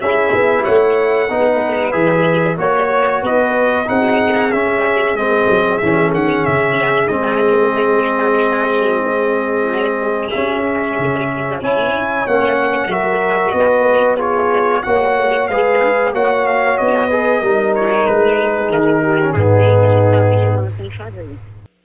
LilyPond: <<
  \new Staff \with { instrumentName = "trumpet" } { \time 4/4 \tempo 4 = 93 e''4 fis''2 e''4 | cis''4 dis''4 fis''4 e''4 | dis''4 e''8 fis''8 e''4 dis''4~ | dis''1 |
e''2 gis''4 fis''4 | e''4 dis''4 cis''4 fis''4 | f''4 fis''8 f''8 dis''4. cis''8 | b'4 ais'4 gis'2 | }
  \new Staff \with { instrumentName = "horn" } { \time 4/4 gis'4 cis''4 b'2 | cis''4 b'4 gis'2~ | gis'1~ | gis'1~ |
gis'2 cis''2 | ais'4 b'4 gis'4 cis''4 | b'4 cis''4. b'8 ais'4~ | ais'8 gis'4 g'8 dis'2 | }
  \new Staff \with { instrumentName = "trombone" } { \time 4/4 e'2 dis'4 gis'4 | fis'2 dis'4 cis'4 | c'4 cis'2 c'4~ | c'1 |
cis'2 e'4 cis'4 | fis'2 f'4 fis'4 | gis'4 fis'4. gis'8 dis'4~ | dis'4.~ dis'16 cis'16 b2 | }
  \new Staff \with { instrumentName = "tuba" } { \time 4/4 cis'8 b8 a4 b4 e4 | ais4 b4 c'4 cis'4 | gis8 fis8 e8 dis8 cis4 gis4~ | gis1 |
cis'4 cis4 cis'4 ais4 | fis4 b2 ais4 | gis4 ais4 b4 g4 | gis4 dis4 gis,2 | }
>>